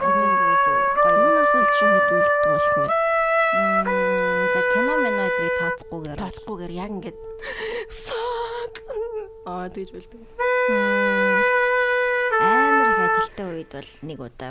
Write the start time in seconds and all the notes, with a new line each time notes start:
0.00 C#5
0.96 D5
2.88 E5
3.85 B4
5.78 A4
10.38 B4
12.31 A4